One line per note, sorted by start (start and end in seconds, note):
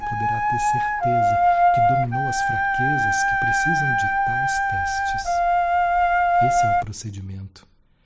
0.00 1.00 G#5
1.00 2.05 F5
2.11 5.24 G5
5.24 6.82 F5